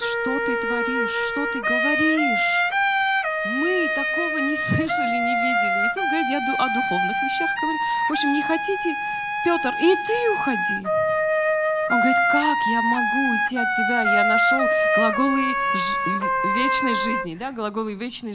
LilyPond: \new Staff \with { instrumentName = "trumpet" } { \time 4/4 \tempo 4 = 111 ais'2. dis''4 | f''4 g''4 dis''2~ | dis''4 f''2 g''4~ | g''2 ais''4 gis''4~ |
gis''1 | dis''2 f''4 ais''4 | gis''4 fis''4 f''4 dis''4 | cis''2 c''2 | }